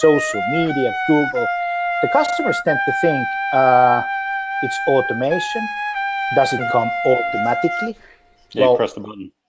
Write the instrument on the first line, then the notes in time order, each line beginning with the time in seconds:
trumpet
0.00 D#5
0.33 F5
0.68 F#5
1.35 F5
2.66 G5
5.29 G#5
5.95 G5
6.60 F5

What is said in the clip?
social media google. The customers tend to think uh, it's automation does Mm-hmm. it come automatically Yeah, you Well- press the button.